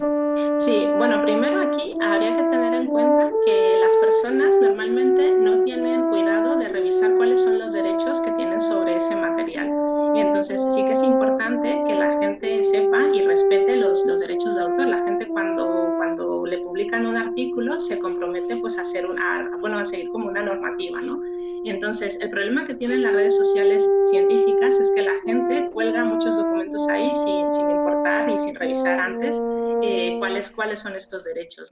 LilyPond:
\new Staff \with { instrumentName = "horn" } { \time 4/4 \tempo 4 = 63 d'2 e'4 d'8 a'8~ | a'8 g'8 fis'4 e'4 fis'4 | e'2 d'4 c'4 | d'4 g'2 f'4 |
e'4 f'2.~ | f'1 | g'2~ g'8 f'8 e'4 | d'2 c'8 ais4. | }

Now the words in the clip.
Sí, bueno, primero aquí habría que tener en cuenta que las personas normalmente no tienen cuidado de revisar cuáles son los derechos que tienen sobre ese material. Y entonces sí que es importante que la gente sepa y respete los, los, derechos de autor. La gente cuando, cuando le publican un artículo se compromete pues a hacer una, bueno, a seguir como una normativa, ¿no? Entonces, el problema que tienen las redes sociales científicas es que la gente cuelga muchos documentos ahí sin, sin importar y sin revisar antes eh, cuáles, cuáles son estos derechos,